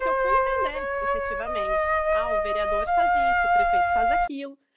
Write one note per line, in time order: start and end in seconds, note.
0.00 0.71 C5
0.73 1.44 C#5
1.44 2.85 D#5
2.85 4.28 F5